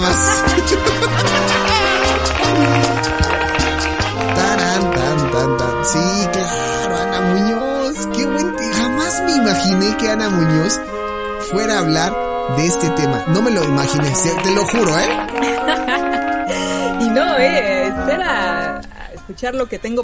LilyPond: <<
  \new Staff \with { instrumentName = "flute" } { \time 4/4 \tempo 4 = 102 c''2 d''4 dis''4 | f''4 g''2 f''4~ | f''8 dis''8 d''2 dis''4~ | dis''4. ais'4 c''4 f''8~ |
f''8 dis''2. f''8~ | f''4. fis''4 gis''4. | ais''4 gis''4 fis''4 f''4 | dis''8 f''16 fis''16 f''4 dis''4 cis''4 | }
  \new Staff \with { instrumentName = "oboe" } { \time 4/4 g'4 c''4 b'4 c''4 | ais'2. c''4 | ais'8 a'8 ais'4. gis'8 g'4~ | g'4. ais'4 gis'4.~ |
gis'8 g'4 gis'4 c''4 cis''8~ | cis''1~ | cis''4 c''4 ais'4 gis'4 | ais'4 gis'4. fis'8 f'4 | }
  \new Staff \with { instrumentName = "clarinet" } { \time 4/4 dis'2 g'2 | f'4 dis'2 c'4 | f'2 ais2~ | ais4. dis'2 cis'8~ |
cis'8 dis'2 gis'4.~ | gis'4. cis'4 dis'8 f'4 | fis'8 f'8 dis'4 cis'8 dis'8 f'8 dis'8 | cis'2 c'4 gis4 | }
  \new Staff \with { instrumentName = "bassoon" } { \time 4/4 c'4 gis4 g4 c'4 | d'4 dis'2 a4 | f4 ais8 gis8 g8 f8 dis4~ | dis4. g4 gis4 cis'8~ |
cis'4. c'4 gis4 cis'8~ | cis'8 b4 ais4 c'8 cis'4 | fis4 gis4 ais8 c'8 cis'4 | fis4 gis8 fis8 gis8 fis,8 cis4 | }
>>